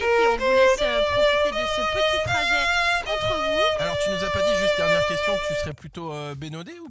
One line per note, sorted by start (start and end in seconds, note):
0.00 0.37 A#4
0.39 0.77 C5
0.77 1.52 D5
1.52 2.26 D#5
2.26 3.02 F5
3.06 3.78 D#5
3.78 5.68 D5